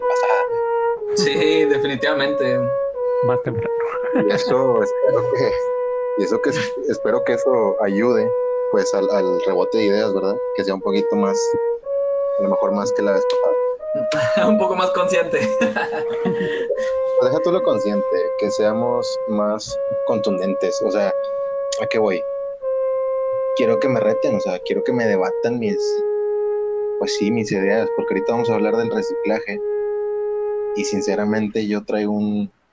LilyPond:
\new Staff \with { instrumentName = "horn" } { \time 4/4 \tempo 4 = 61 b'8 ais'8 gis'4 cis''4 b'8 ais'8 | b'2. cis''4 | b'2. ais'4 | cis''4 b'4 dis''4 cis''8 c''8 |
ais'4 c''2. | cis''2. c''4~ | c''4 ais'4 gis'2 | ais'2 gis'2 | }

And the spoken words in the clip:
pasada. Sí, definitivamente. Más temprano. Y eso espero que, y eso que es- espero que eso ayude pues al, al rebote de ideas, ¿verdad? Que sea un poquito más, a lo mejor más que la vez pasada. Un poco más consciente. Pero deja tú lo consciente, que seamos más contundentes. O sea, ¿a qué voy? Quiero que me reten, o sea, quiero que me debatan mis, pues sí, mis ideas, porque ahorita vamos a hablar del reciclaje. Y sinceramente yo traigo un,